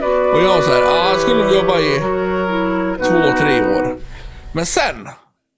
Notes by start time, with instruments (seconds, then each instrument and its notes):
0.00 bassoon B3, clarinet F#4, oboe B4, flute D5
0.99 bassoon E3, clarinet G4, flute C#5
1.99 bassoon F#3, clarinet F#4, oboe A#4
2.47 clarinet E4
2.97 bassoon B2, clarinet D#4, oboe F#4, flute B4